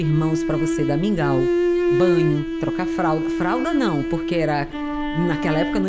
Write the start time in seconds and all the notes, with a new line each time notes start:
0.02 E4
1.19 F4
2.34 E4
4.72 D4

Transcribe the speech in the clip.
irmãos para você dar mingau, banho, trocar fralda. Fralda não, porque era naquela época não